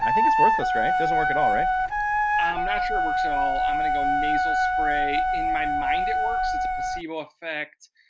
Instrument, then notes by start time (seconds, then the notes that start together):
flute
0.00 A5
0.59 F#5
1.89 G#5
2.54 F#5